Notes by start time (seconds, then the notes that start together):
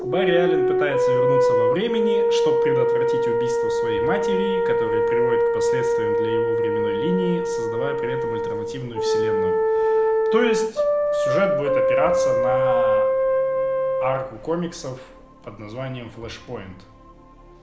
0.00 F#4
0.90 B4
1.80 A#4
8.93 A4
10.75 D5
11.64 C5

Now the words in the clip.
Барри Аллен пытается вернуться во времени, чтобы предотвратить убийство своей матери, которое приводит к последствиям для его временной линии, создавая при этом альтернативную вселенную. То есть сюжет будет опираться на арку комиксов под названием Flashpoint.